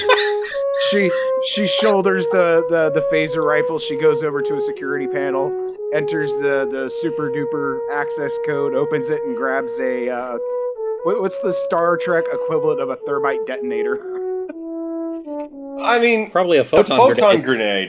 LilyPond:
\new Staff \with { instrumentName = "horn" } { \time 4/4 \tempo 4 = 120 gis'4 cis''4 c''4 cis''4 | ais'4 b'8 cis''4 b'4 ais'8~ | ais'8 gis'4 fis'2 gis'8~ | gis'4. ais'2~ ais'8~ |
ais'1~ | ais'8 b'4 a'8 b'8 cis''4 b'8~ | b'2 a'4 gis'4 | fis'4 e'4. d'8 cis'4 | }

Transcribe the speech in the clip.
she she shoulders the, the the phaser rifle. She goes over to a security panel, enters the the super duper access code, opens it, and grabs a uh, what, what's the Star Trek equivalent of a thermite detonator? I mean, Probably a a photon, photon grenade.